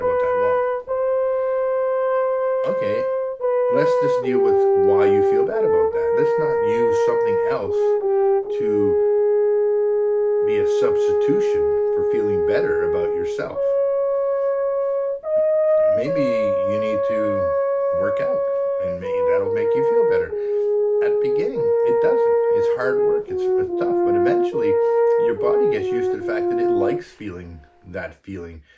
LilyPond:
\new Staff \with { instrumentName = "horn" } { \time 4/4 \tempo 4 = 71 b'4 c''2. | b'4 g'4. a'8 ais'4~ | ais'4 gis'8 g'8 gis'2~ | gis'1 |
cis''2 dis''4 cis''4~ | cis''2~ cis''8 b'8 ais'4 | gis'4. ais'4. gis'8 fis'8 | f'4 ais'4 gis'8 fis'8 f'4 | }